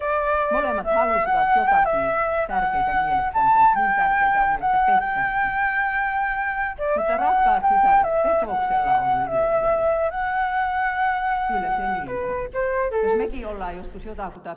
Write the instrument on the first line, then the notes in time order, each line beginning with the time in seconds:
flute
0.00 D5
0.84 E5
1.25 F#5
1.66 G5
1.85 E5
2.48 F#5
3.33 A5
3.74 G5
4.60 F#5
5.00 G5
6.78 D5
6.97 E5
7.18 F#5
7.62 G5
8.03 E5
8.46 F#5
9.27 E5
10.10 F#5
12.06 B4
12.53 C5
12.91 A4